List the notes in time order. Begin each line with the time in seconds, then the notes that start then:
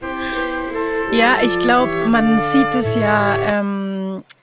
0.01 C4 E4 G4 C5
0.33 B3
0.69 A3 A4
1.07 G3
1.40 F3 F4 D5
1.73 E3 C#5 E5
1.79 G4
2.10 D3 A4 D5 F5
2.81 A2 C#5 E5
3.18 G4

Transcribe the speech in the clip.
Ja, ich glaube, man sieht es ja, ähm,